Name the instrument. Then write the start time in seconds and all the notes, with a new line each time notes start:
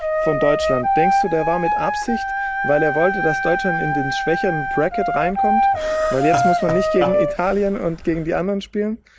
flute
0.00 D#5
0.83 G5
1.23 G#5
2.06 G5
4.91 F5
5.35 G5
5.74 D#5
6.17 F5
6.58 D#5
6.97 D5